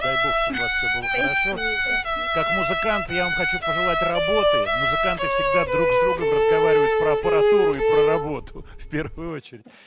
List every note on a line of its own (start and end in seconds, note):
0.00 0.52 E5
0.53 1.02 F#5
1.02 1.53 G5
1.57 2.04 F#5
2.04 3.07 E5
3.09 3.61 F#5
3.61 4.13 E5
4.14 4.65 D5
4.65 5.17 E5
5.17 5.66 C#5
5.66 6.18 B4
6.20 7.22 A4
7.22 7.74 G#4
7.78 8.29 A4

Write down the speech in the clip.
Дай бог, чтобы у вас все было хорошо. Как музыканты я вам хочу пожелать работы. Музыканты всегда друг с другом разговаривают про аппаратуру и про работу в первую очередь.